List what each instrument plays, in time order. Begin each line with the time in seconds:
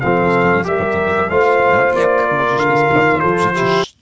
0.00 tuba F3, trombone C4, horn A4, trumpet F5
0.64 tuba G3, trombone G4, horn A#4, trumpet E5
1.30 tuba A3, trombone F4, horn C5, trumpet F5
1.94 tuba A#3, trumpet D5
2.25 horn A#4
2.56 tuba D3, trumpet F5
2.90 tuba D#3
3.20 tuba F3, horn A4, trumpet C5
3.54 trombone E4, horn G4